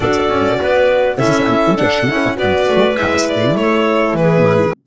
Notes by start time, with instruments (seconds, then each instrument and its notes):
0.00 double bass D4, horn F#4, clarinet A4, violin D5
0.29 double bass C#4
0.60 double bass B3, clarinet B4
1.16 double bass C#4, horn E4, clarinet A4, violin E5
1.76 horn D4, double bass D4, violin F#5
2.08 double bass C#4, horn E4
2.36 double bass B3, horn F#4, clarinet B4, violin D5
2.68 double bass A3
2.95 double bass G#3, horn E4, violin E5
3.28 violin D5
3.55 double bass A3, clarinet A4, violin C#5
4.13 double bass E3, violin B4
4.19 clarinet G#4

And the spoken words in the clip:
wird's am Ende. Es ist ein Unterschied, ob im Forecasting man